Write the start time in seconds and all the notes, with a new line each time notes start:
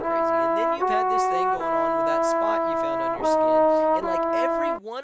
0.00 E4
0.80 F#4
1.59 E4
3.21 D#4
4.01 E4